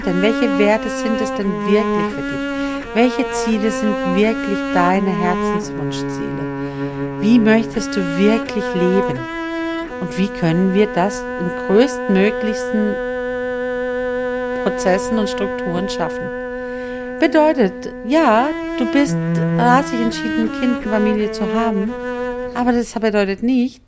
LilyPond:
\new Staff \with { instrumentName = "cello" } { \time 4/4 \tempo 4 = 85 cis'4 c'4 gis4 cis'4 | ais4 c'4 cis'4 gis4 | cis2. cis'4 | b4 e'4 b2~ |
b1~ | b1~ | b2 e'4 e4 | e'8 dis'8 cis'8 b8 a4 b4 | }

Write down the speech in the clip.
denn? Welche Werte sind es denn wirklich für dich? Welche Ziele sind wirklich deine Herzenswunschziele? Wie möchtest du wirklich leben? Und wie können wir das im größtmöglichsten Prozessen und Strukturen schaffen? Bedeutet, ja, du bist, hast dich entschieden, Kind und Familie zu haben, aber das bedeutet nicht,